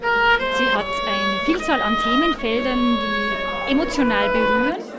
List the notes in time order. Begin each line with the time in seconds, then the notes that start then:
0.02 A#4
0.38 C5
0.78 C#5
1.58 D#5
2.37 C#5
3.97 B4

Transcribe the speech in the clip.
Sie hat eine Vielzahl an Themenfeldern, die emotional berühren